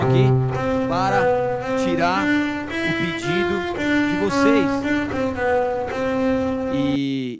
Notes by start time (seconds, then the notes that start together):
0.00 C3
0.55 C4
1.08 B3
1.61 C4
2.14 D4
2.69 E4
3.21 F4
3.77 D4
4.29 C#4
4.82 D4
5.11 C4
5.35 B3
5.91 C4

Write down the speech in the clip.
aqui para tirar o pedido de vocês. E,